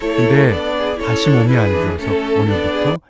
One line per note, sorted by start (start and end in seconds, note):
0.00 0.49 A3
0.00 0.48 E4
0.00 0.74 A4
0.00 0.46 C#5
0.48 0.99 B3
0.48 0.95 D4
0.48 0.98 D5
0.77 0.99 G#4
0.95 1.23 C#4
0.95 1.69 E4
0.95 1.49 A4
0.95 1.46 C#5
1.23 1.47 D4
1.46 1.71 E4
1.46 1.99 G#4
1.46 1.96 B4
1.72 1.96 E3
1.72 1.96 D4
1.96 2.46 A3
1.96 2.46 C#4
1.96 2.49 A4
1.96 2.72 A4
2.46 2.96 B3
2.46 2.95 D4
2.46 2.96 D5
2.72 2.96 G#4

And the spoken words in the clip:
근데 다시 몸이 안 좋아서 오늘부터